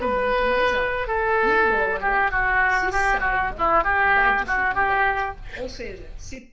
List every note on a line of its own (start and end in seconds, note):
0.00 1.07 B4
1.07 1.99 A4
2.00 2.30 G4
2.30 2.92 F#4
2.92 3.20 G4
3.20 3.50 F#4
3.58 3.83 E4
3.83 4.45 G4
4.47 4.74 F#4
4.74 5.35 G4